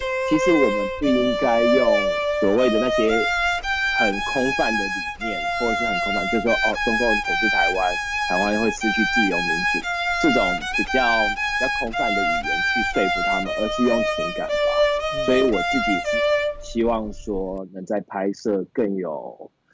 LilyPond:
\new Staff \with { instrumentName = "violin" } { \time 4/4 \tempo 4 = 116 c''2 d''2~ | d''4 dis''4 f''4 g''4 | gis''2 f''2~ | f''8 g''8 gis''4 g''4 gis''4~ |
gis''4 g''4 gis''4 f''4~ | f''8 fis''16 gis''16 g''4 gis''4 f''4 | g''4 f''4 dis''2 | d''4 dis''4 f''4 d''4 | }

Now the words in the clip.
其实我们不应该用所谓的那些很空泛的理念，或者是很空泛，就是说哦，中共统治台湾，台湾会失去自由民主，这种比较比较空泛的语言去说服他们，而是用情感吧。所以我自己是希望说，能在拍摄更有